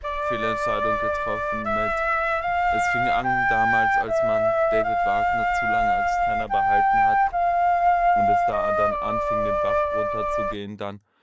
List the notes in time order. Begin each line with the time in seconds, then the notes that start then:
0.02 D5
1.64 E5
2.41 F5
3.23 G5
4.07 E5
4.83 F5
6.49 G5
7.32 F5
8.51 D#5
8.91 D5